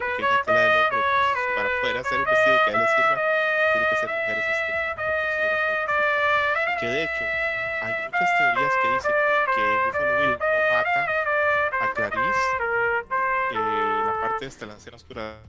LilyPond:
\new Staff \with { instrumentName = "trumpet" } { \time 4/4 \tempo 4 = 133 b'8 cis''8 dis''4 cis''4 b'4~ | b'8 cis''8 dis''4 e''4 dis''4~ | dis''4 e''2 dis''4~ | dis''4 d''4. e''16 f''16 e''4~ |
e''2 f''4 c''4 | d''4 c''4 d''4 dis''4 | f''8 dis''8 d''4 c''8 d''16 dis''16 c''4 | ais'4 c''4 a'2 | }